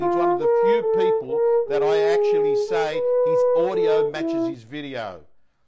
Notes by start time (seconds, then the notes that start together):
0.00 F4
0.40 A#4
0.81 A4
1.28 A#4
1.66 G#4
2.67 A4
2.91 B4
3.71 A4
4.15 E4